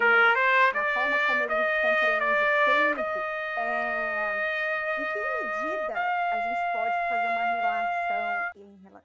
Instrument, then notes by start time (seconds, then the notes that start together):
trumpet
0.00 A#4
0.35 C5
0.73 D5
1.48 D#5
2.20 D5
2.96 D#5
5.94 F5